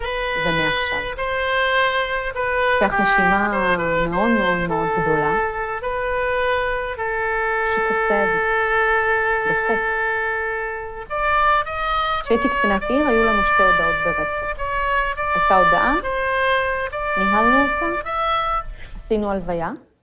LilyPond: \new Staff \with { instrumentName = "oboe" } { \time 4/4 \tempo 4 = 103 b'2 c''2 | b'4 g'4 c''8 b'8 c''4 | a'2 b'2 | a'1~ |
a'2. d''4 | dis''4 cis''4 d''2~ | d''4 cis''4 d''4. c''8~ | c''4 d''2 e''4 | }